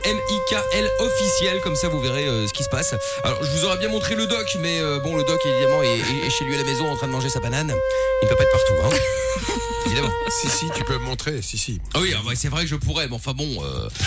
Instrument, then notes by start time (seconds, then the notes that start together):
violin
0.00 C5
2.55 C#5
5.11 C5
5.99 A#4
7.69 C5
9.41 A#4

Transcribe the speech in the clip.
M-I-K-L officiel, comme ça vous verrez euh, ce qui se passe. Alors, je vous aurais bien montré le doc, mais euh, bon, le doc évidemment est, est- est chez lui à la maison en train de manger sa banane. Il ne peut pas être partout, hein. évidemment. Si, si, tu peux me montrer, si, si. Ah oui, ah bah, c'est vrai que je pourrais, mais enfin bon, euh,